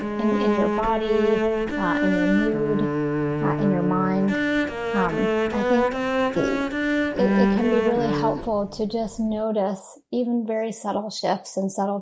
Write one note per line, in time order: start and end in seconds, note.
0.00 0.83 G#3
0.84 1.67 A3
1.70 2.52 D4
2.52 4.28 D3
4.28 4.68 D4
4.68 5.09 A#3
5.10 5.51 A3
5.51 5.92 B3
5.92 6.33 C4
6.34 6.71 C#4
6.71 7.12 D4
7.18 7.58 G3
7.58 7.95 A3
7.95 8.37 D3